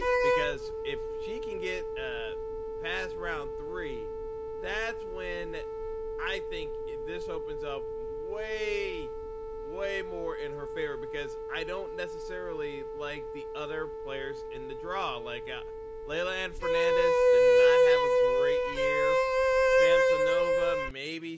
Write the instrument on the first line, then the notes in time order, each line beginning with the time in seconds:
violin
0.00 B4
0.51 A4
16.61 B4
18.75 C5